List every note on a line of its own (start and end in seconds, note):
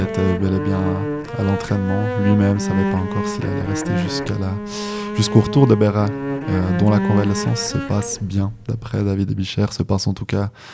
0.00 0.40 A3
0.40 1.25 D3
1.25 1.68 A#3
1.69 2.54 B3
2.54 2.97 G3
2.98 3.41 G#3
3.44 3.64 C#3
3.64 3.85 D#3
3.85 4.05 F3
4.05 4.26 C#3
4.27 5.99 G#3
6.00 6.41 C#3
6.41 6.63 D#3
6.64 6.85 F3
6.85 7.27 G3
7.27 7.48 G#3
7.48 7.69 A#3
7.69 7.91 C#4
7.91 8.13 A#3